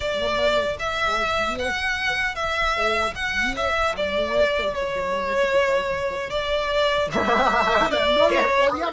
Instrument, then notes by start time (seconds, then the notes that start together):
violin
0.00 D5
0.79 E5
1.58 F#5
2.35 E5
3.15 F#5
3.56 E5
3.96 D5
4.74 C#5
6.29 D5
7.11 E5
7.90 D5
8.30 C#5